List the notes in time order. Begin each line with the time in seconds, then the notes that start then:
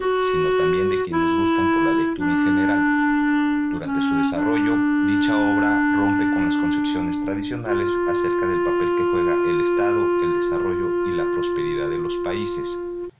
0.00 F#4
1.09 E4
2.17 D4
3.83 C#4
4.33 D4
7.65 F4